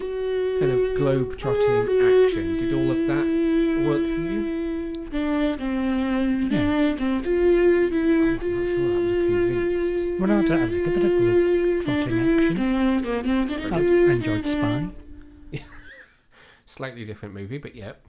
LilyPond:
\new Staff \with { instrumentName = "viola" } { \time 4/4 \tempo 4 = 129 fis'2. gis'4 | fis'4 e'2.~ | e'2. d'4 | c'2 d'4 c'8 f'8~ |
f'4 e'4 f'2~ | f'2 e'4 f'4~ | f'4. d'8 e'4 c'4 | ais8 c'8 d'16 dis'16 f'4 dis'8 d'4 | }